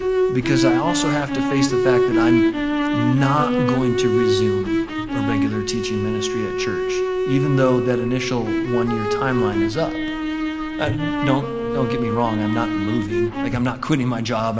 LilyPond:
\new Staff \with { instrumentName = "viola" } { \time 4/4 \tempo 4 = 142 fis'4 e'4 d'4 cis'4 | fis'4 e'4 d'4. cis'8 | b4 fis'2 e'8 dis'8 | cis'4 fis'2.~ |
fis'1 | e'8 fis'8 gis'4 fis'8 e'8 dis'4~ | dis'2 d'4 ais4~ | ais4 dis'2 f'8 cis'8 | }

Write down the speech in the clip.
because I also have to face the fact that I'm not going to resume a regular teaching ministry at church, even though that initial one year timeline is up. Uh, don't don't get me wrong. I'm not moving. Like I'm not quitting my job.